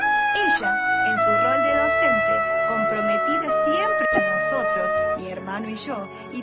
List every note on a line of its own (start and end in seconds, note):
0.00 0.58 G#5
0.61 1.16 F#5
1.16 3.47 E5
3.47 5.19 D#5